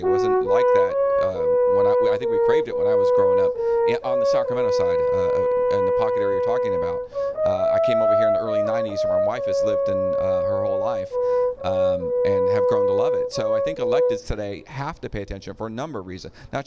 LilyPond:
\new Staff \with { instrumentName = "horn" } { \time 4/4 \tempo 4 = 135 fis'4 b'4 cis''4 b'4~ | b'4 ais'4 b'2 | ais'4 cis''4 b'2~ | b'1 |
cis''8 dis''8 e''2 dis''8 cis''8 | dis''4 cis''2.~ | cis''4 b'4 cis''4 b'4~ | b'2 cis''4 b'4 | }